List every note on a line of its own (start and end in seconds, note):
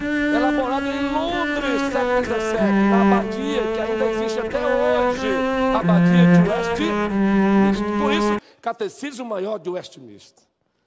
0.00 0.63 D4
0.63 1.28 C#4
1.31 1.61 D4
1.61 1.91 C#4
1.91 2.23 B3
2.26 2.58 A3
2.58 3.22 G3
3.22 4.51 A3
4.51 5.16 B3
5.16 5.81 C4
5.82 6.45 F3
6.45 6.78 A#3
6.78 7.10 G#3
7.10 7.74 G3
7.75 8.39 G#3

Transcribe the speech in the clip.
Elaborado em Londres, século XVII, na abadia que ainda existe até hoje, a abadia de Westminster Westminster. Por isso, Catecismo Maior de Westminster.